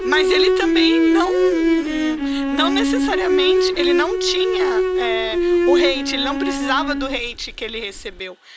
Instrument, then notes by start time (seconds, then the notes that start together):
viola
0.00 F#4
0.61 E4
1.23 F#4
1.52 E4
1.86 D#4
2.18 C#4
3.10 F#4
3.76 F4
4.05 F#4
5.32 F4
5.93 C#4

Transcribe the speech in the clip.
Mas ele também não. Não necessariamente. Ele não tinha é, o hate, ele não precisava do hate que ele recebeu.